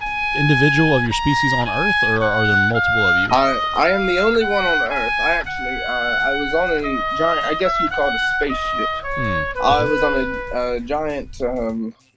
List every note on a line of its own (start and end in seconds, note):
0.00 1.09 G#5
1.10 1.65 A#5
1.65 2.19 G#5
2.21 2.73 F#5
2.73 3.28 F5
3.28 3.83 D#5
3.83 4.38 F5
4.40 4.89 F#5
4.89 5.44 G#5
5.45 6.82 F#5
6.82 7.63 D#5
7.63 7.90 E5
7.90 8.45 F#5
8.48 9.03 D#5
9.03 9.55 C#5
9.55 10.64 B4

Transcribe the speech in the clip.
individual of your species on Earth, or are there multiple of you? I I am the only one on Earth. I actually uh, I was on a giant. I guess you'd call it a spaceship. Hmm. I was on a, a giant. Um,